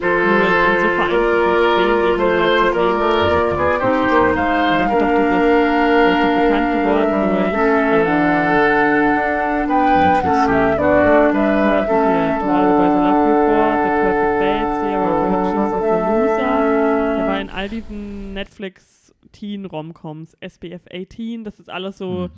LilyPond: <<
  \new Staff \with { instrumentName = "flute" } { \time 4/4 \tempo 4 = 110 c''2 d''2 | c''4 d''2 c''4 | f''1~ | f''8. e''2 fis''4~ fis''16~ |
fis''4.~ fis''16 g''4 fis''8 e''8 d''16~ | d''8. e''2 fis''4~ fis''16~ | fis''1~ | fis''4 e''2. | }
  \new Staff \with { instrumentName = "oboe" } { \time 4/4 a'2 ais'2 | c''4 ais'4. gis'8 g'4 | c''4 ais'2.~ | ais'4.~ ais'16 a'2~ a'16~ |
a'4.~ a'16 b'4 a'8 g'8 fis'16~ | fis'8. b'4 a'2~ a'16~ | a'1~ | a'1 | }
  \new Staff \with { instrumentName = "clarinet" } { \time 4/4 f'1~ | f'2. dis'4~ | dis'4 d'2.~ | d'4.~ d'16 cis'4 d'4~ d'16~ |
d'2~ d'8. cis'4 d'16~ | d'4.~ d'16 cis'4 d'4~ d'16~ | d'1~ | d'2 cis'2 | }
  \new Staff \with { instrumentName = "bassoon" } { \time 4/4 f2 ais2 | a4 ais8 a8 ais8 b8 c'8 ais8 | gis4 ais2.~ | ais8 a8 g8. a4 d4~ d16~ |
d8. d'4 b4 a4 b16~ | b16 a8 g4 a4 d4~ d16~ | d2.~ d8 e8 | fis8 g16 d16 a2. | }
>>